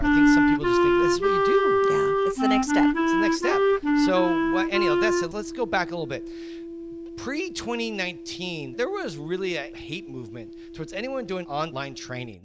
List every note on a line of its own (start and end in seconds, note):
0.01 0.60 D4
0.60 1.19 F4
1.19 2.36 G4
2.36 2.65 C4
2.66 2.93 D4
2.93 3.37 E4
3.40 3.49 F4
3.49 3.78 G4
3.82 4.12 D4
4.12 4.70 E4
4.70 5.28 F4
5.28 12.34 E4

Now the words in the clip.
I think some people just think this is what you do. yeah, it's the next step. It's the next step. So, what? Anyhow, that's it. Let's go back a little bit. Pre 2019, there was really a hate movement towards anyone doing online training.